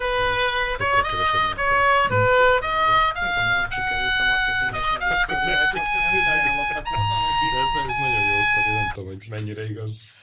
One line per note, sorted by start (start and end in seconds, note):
0.00 0.78 B4
0.79 1.03 C#5
1.03 1.55 D#5
1.57 2.09 C#5
2.10 2.61 B4
2.61 3.14 D#5
3.14 3.67 F5
3.70 4.72 F#5
4.72 4.99 D#5
5.00 5.26 F5
5.28 5.74 F#5
5.74 6.80 G#5
6.85 7.88 A#5
7.88 8.93 G#5